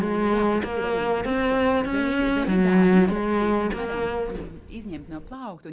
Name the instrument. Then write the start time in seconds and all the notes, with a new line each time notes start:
cello
0.00 G#3
0.63 A#3
1.24 C4
1.85 C#4
2.47 F#3
3.08 G#3
3.73 A#3